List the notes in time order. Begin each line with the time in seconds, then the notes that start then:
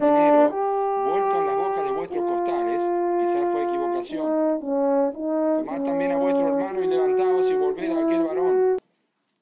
0.00 D4
0.50 G4
2.10 F4
4.09 D#4
4.60 C#4
5.14 D#4
5.68 C#4
6.70 F#4
7.78 E4
8.29 F#4